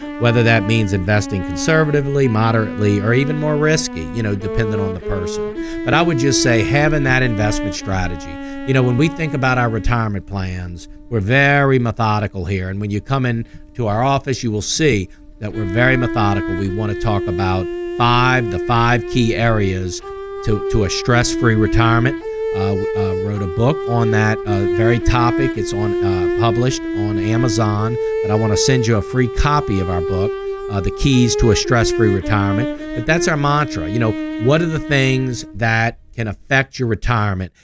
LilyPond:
\new Staff \with { instrumentName = "viola" } { \time 4/4 \tempo 4 = 54 d'4 cis'4 b2 | a8 gis8 e'4. d'8 cis'4~ | cis'4 d'2.~ | d'2 e'4 f'4~ |
f'2 g'4 e'4 | a'4 g'4 f'8 e'8 f'4 | e'4 a'4 g'2 | gis'8 f'8 d'8 dis'16 f'16 dis'2 | }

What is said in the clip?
whether that means investing conservatively, moderately, or even more risky, you know, depending on the person. But I would just say having that investment strategy. You know, when we think about our retirement plans, we're very methodical here. And when you come in to our office, you will see that we're very methodical. We want to talk about five, the five key areas to, to a stress free retirement. Uh, uh, wrote a book on that uh, very topic. It's on uh, published on Amazon, but I want to send you a free copy of our book, uh, "The Keys to a Stress-Free Retirement." But that's our mantra. You know, what are the things that can affect your retirement?